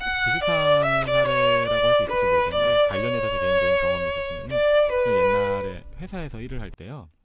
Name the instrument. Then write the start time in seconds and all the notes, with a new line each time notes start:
violin
0.00 F#5
0.41 D5
0.83 E5
1.07 D5
1.25 C#5
1.65 D5
2.09 B4
2.51 D5
2.91 C#5
4.50 D5
4.89 B4